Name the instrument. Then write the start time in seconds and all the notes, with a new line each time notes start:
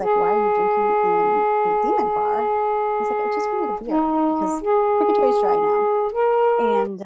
saxophone
0.00 G#4
3.86 D#4
4.61 G#4
6.12 A#4